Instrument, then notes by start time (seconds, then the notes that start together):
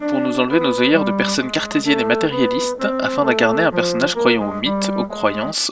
bassoon
0.00 D4
0.48 B3
0.92 G3
1.38 G#3
1.84 A3
2.29 B3
2.78 C4
3.21 A3
3.71 F3
4.14 A#3
4.39 G#3
4.64 G3
5.08 G#3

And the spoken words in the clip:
pour nous enlever nos œillères de personnes cartésiennes et matérialistes afin d'incarner un personnage croyant au mythe, aux croyances,